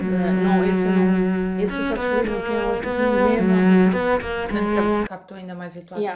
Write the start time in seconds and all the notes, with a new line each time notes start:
0.00 F#3
1.69 C#4
1.96 B3
2.26 A#3
2.83 B3
3.38 F#3
3.92 B3
4.21 A#3
4.50 G#3